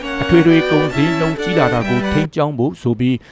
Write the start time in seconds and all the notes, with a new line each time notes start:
0.00 A#3 C#4 C#5 F#5
0.45 B3 F#4 D5 G5
0.89 C#4 E4 E5 A5
1.33 D4 A4 D5 F#5
1.71 D#5
1.79 G3 B4 E5 G5
2.03 D5 F#5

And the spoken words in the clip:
အထွေထွေကုံစည်းနှုံကြီးလာတာကိုထိန်းကျောင်းဖို့ဆိုပြီး